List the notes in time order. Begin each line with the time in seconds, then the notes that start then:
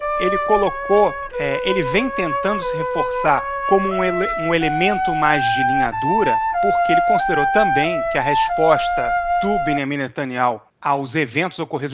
0.00 D5
0.63 C#5
1.31 B4
1.96 C#5
2.61 B4
3.26 C#5
3.90 E5
4.58 F#5
5.22 G5
5.91 A5
6.53 F5
7.19 G5
7.83 E5
8.17 A5
8.48 F5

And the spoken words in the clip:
ele colocou, é, ele vem tentando se reforçar como um, ele, um elemento mais de linha dura, porque ele considerou também que a resposta do Benjamin Netanyahu aos eventos ocorridos